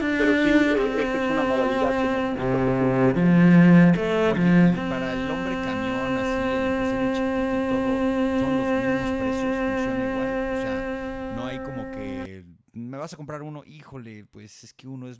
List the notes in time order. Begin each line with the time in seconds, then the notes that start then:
0.00 D4
0.78 C4
2.38 C3
3.15 F3
3.96 A3
4.35 F3
4.75 C4